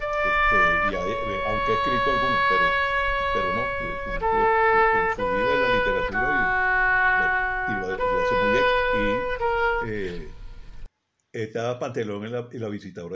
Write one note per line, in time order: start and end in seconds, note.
0.00 0.92 D5
0.92 4.20 C#5
4.21 5.14 A4
5.17 6.11 B4
6.12 7.98 F#4
7.98 9.39 B4
9.39 9.86 A#4